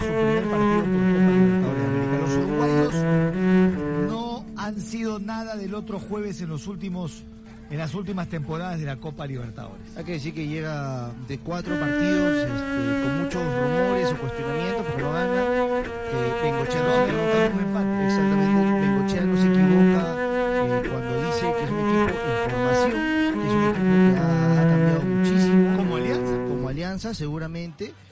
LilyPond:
\new Staff \with { instrumentName = "cello" } { \time 4/4 \tempo 4 = 72 a8 gis8 fis4 cis4 d8 e8 | fis8 d8 a2.~ | a1~ | a2 d'4 cis'4 |
b4 ais4 b4 ais4 | b8 a8 g2 fis4 | b4 ais4 gis8 ais8 b8 dis'8 | gis8 fis8 e4 fis4 b,4 | }